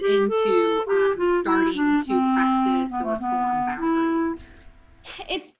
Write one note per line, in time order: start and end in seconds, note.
0.00 0.28 G4
0.28 0.86 A4
0.86 1.15 G4
1.16 1.43 F4
1.43 1.72 E4
1.74 2.03 D4
2.06 2.89 C4
2.89 3.03 B3
3.03 3.18 A3
3.19 3.77 B3
3.77 4.35 E4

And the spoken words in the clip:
into um, starting to practice or form boundaries? it's